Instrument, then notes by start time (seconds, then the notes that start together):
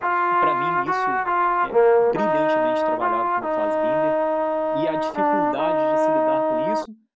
trombone
0.01 F4
0.86 F#4
1.26 F4
1.72 A#3
2.15 D#4
3.00 F4
3.42 D#4
5.14 D4
5.57 D#4